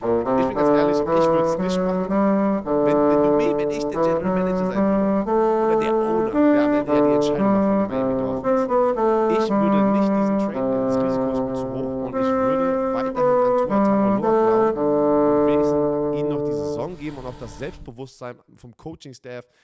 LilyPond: \new Staff \with { instrumentName = "bassoon" } { \time 4/4 \tempo 4 = 114 ais,8 c8 d4 e4 fis4 | g4 d2~ d8 e8 | fis4 g4 a2 | d'4 d4 g4 c4 |
c'8 b8 a4 g2 | c2. c'4~ | c'4 b4 g4 a4 | d1 | }